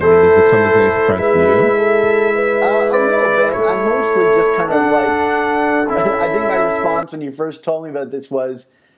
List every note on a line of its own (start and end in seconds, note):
0.00 1.17 A3
0.00 4.67 E4
0.00 1.17 A4
0.00 1.16 C5
1.17 3.52 G#3
1.17 1.76 B4
1.17 2.92 E5
1.77 2.35 A4
2.35 3.52 B4
2.92 3.50 D5
3.52 4.70 A3
3.52 7.03 A4
3.52 4.70 C#5
4.67 5.85 D4
4.67 5.87 D4
4.67 5.88 F#5
5.89 7.03 C#4
5.89 7.03 E4
5.89 7.03 E5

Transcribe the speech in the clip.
i mean does it come as any surprise to you Uh, a little bit. I'm mostly just kind of like, I think my response when you first told me about this was,